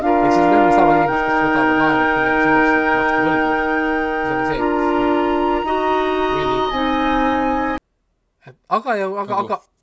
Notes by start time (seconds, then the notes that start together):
0.00 D4 F4 A#4 F5
1.07 D#4 G5
4.56 D4 F4 A#5
5.63 D#4 F#4 D#5
6.70 C4 D#4 G#5